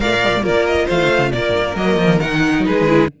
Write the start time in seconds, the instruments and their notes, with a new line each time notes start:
0.00 cello A#2, viola A#4, violin D5 F5
0.41 cello A#3, viola F4, violin A#4 D5
0.66 violin D#5
0.85 cello A3, violin C5 F5
1.31 cello A#3, violin A#4 D5
1.75 cello F#3, viola A#3, violin D#5
1.96 cello F3
2.19 cello D#3, viola D#4, violin F#5
2.65 cello G#3, violin G#4 B4
2.86 viola E4